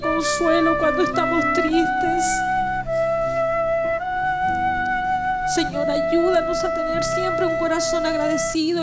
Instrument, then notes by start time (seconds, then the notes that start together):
flute
0.01 D5
1.12 E5
1.70 F#5
2.85 E5
3.99 F#5
5.71 E5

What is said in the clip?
consuelo cuando estamos tristes. Señor, ayúdanos a tener siempre un corazón agradecido